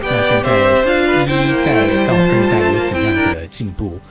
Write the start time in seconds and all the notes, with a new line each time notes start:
0.00 B3 G4 D5 G5
0.42 C4 C5 E5
0.84 D4 F4 F5
1.07 B4
1.26 C4 E4 C5 G5
1.47 A#3
1.68 A3
1.90 G3
2.09 F3 F4 A5
2.31 G3
2.53 A3
2.73 A#3
2.92 C4 E4 G5
3.14 D4 A#4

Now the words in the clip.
那现在一代到二代有怎样的进步？